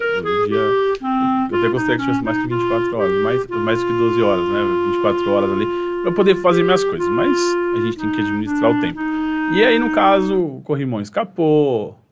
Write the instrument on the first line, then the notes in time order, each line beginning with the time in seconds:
clarinet
0.00 A#4
0.23 G#4
0.48 G4
1.00 C4
1.49 F4
1.74 D#4
1.97 C#4
2.22 D#4
2.48 F4
2.96 G4
3.48 F4
6.48 G4
6.96 F4
7.95 D#4
8.43 D4
8.93 D#4